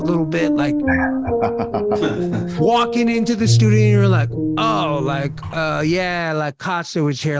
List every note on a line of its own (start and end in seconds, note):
0.00 0.40 D#4
0.40 0.81 D4
0.81 1.25 C4
1.28 1.72 A#3
1.72 2.15 G#3
2.15 2.57 F3
2.57 3.43 A#3
3.43 4.30 A#2
4.33 5.20 D#3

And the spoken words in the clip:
a little bit like walking into the studio and you're like oh like uh yeah like Costa was here